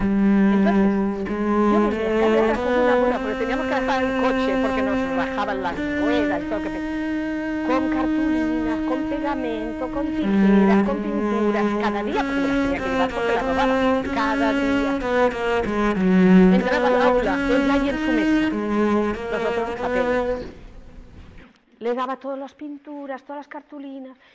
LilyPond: \new Staff \with { instrumentName = "cello" } { \time 4/4 \tempo 4 = 94 g2 gis4 a4 | b4 c'2.~ | c'4 d'4 dis'2~ | dis'1 |
g4 gis2 cis'4 | c'8 ais8 c'4 cis'4. b8 | ais8 gis8 fis4 b4 cis'4 | dis'4 gis4 ais4 b4 | }